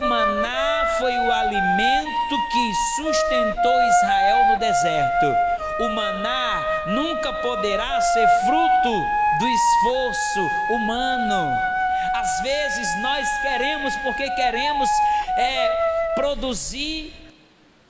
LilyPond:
\new Staff \with { instrumentName = "flute" } { \time 4/4 \tempo 4 = 118 d''4 e''4 fis''4 g''4 | ais''2 dis''4 f''4 | g''4 f''2 dis''4~ | dis''2.~ dis''8 f''8~ |
f''8 fis''4 gis''4 ais''4 gis''8~ | gis''4. fis''2~ fis''8~ | fis''8 gis''2.~ gis''8 | fis''8 gis''16 a''16 gis''4 fis''8 e''4. | }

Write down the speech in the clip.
maná foi o alimento que sustentou Israel no deserto. O maná nunca poderá ser fruto do esforço humano. Às vezes nós queremos, porque queremos é, produzir